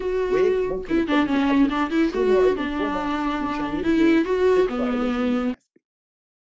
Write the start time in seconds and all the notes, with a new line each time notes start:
0.00 F#4
0.88 E4
1.07 D4
1.26 C#4
1.69 D4
1.90 E4
2.13 F#4
2.56 D4
3.83 E4
4.25 F#4
4.68 B3